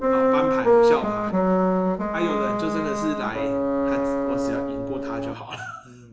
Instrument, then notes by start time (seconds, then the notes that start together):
bassoon
0.00 C4
0.64 A#3
1.02 G#3
1.31 F#3
1.98 G#3
3.32 C#3